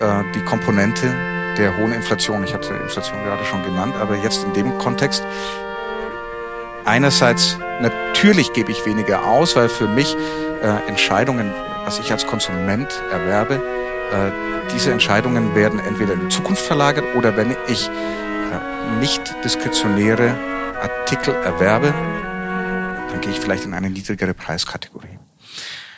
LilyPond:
<<
  \new Staff \with { instrumentName = "trumpet" } { \time 4/4 \tempo 4 = 81 c''2. d''4 | dis''4 d''2.~ | d''4~ d''16 c''4 f''4 d''8.~ | d''4~ d''16 dis''2~ dis''8.~ |
dis''16 e''4 fis''8 e''8 dis''4 e''8 dis''16~ | dis''16 cis''2 dis''4.~ dis''16 | e''4 fis''2 e''4 | dis''8 e''8 cis''2 b'4 | }
  \new Staff \with { instrumentName = "oboe" } { \time 4/4 a'2.~ a'8 b'8 | c''2~ c''16 ais'4.~ ais'16~ | ais'4~ ais'16 a'4 c''4 ais'8.~ | ais'2.~ ais'16 dis''8.~ |
dis''8. cis''16 b'16 cis''4 b'4.~ b'16~ | b'4~ b'16 ais'8. b'2~ | b'4 cis''4 b'8 ais'8 b'8 cis''8 | fis'4 gis'4 fis'2 | }
  \new Staff \with { instrumentName = "cello" } { \time 4/4 f'1 | g'1~ | g'16 f'2.~ f'8.~ | f'4~ f'16 dis'4 g'4 gis'8.~ |
gis'4~ gis'16 fis'2 e'8 fis'16~ | fis'16 gis'4 fis'2~ fis'8. | e'8 dis'8 cis'4 dis'4 cis'4 | b4. ais16 gis16 ais4 dis'4 | }
  \new Staff \with { instrumentName = "cello" } { \time 4/4 f2. d4 | c4 g2~ g8. a16~ | a16 ais4 f4 a4 ais8.~ | ais16 ais,4 dis4 dis'8 cis'8 c'8 gis16~ |
gis16 cis'8 b8 ais4 b8 ais8 gis8 fis16~ | fis16 e4 fis4 b4 ais8. | gis4 ais4 b4 gis8 ais8 | b4 e4 fis4 b,4 | }
>>